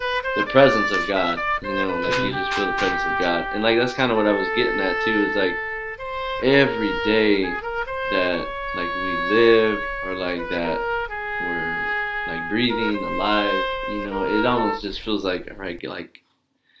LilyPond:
\new Staff \with { instrumentName = "oboe" } { \time 4/4 \tempo 4 = 130 b'8 c''8 d''4. e''8 d''8 c''8 | b'4 g'2.~ | g'4 a'2.~ | a'4 c''4 ais'2 |
gis'8 ais'8 c''4 cis''2~ | cis''2~ cis''8 b'8 ais'4 | gis'2.~ gis'8 ais'8 | c''2~ c''8 ais'4 a'8 | }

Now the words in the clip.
the presence of God. You know, like you Mhm. just feel the presence of God, and like that's kind of what I was getting at too. Is like every day that like we live or like that we're like breathing, alive. You know, it almost just feels like right, like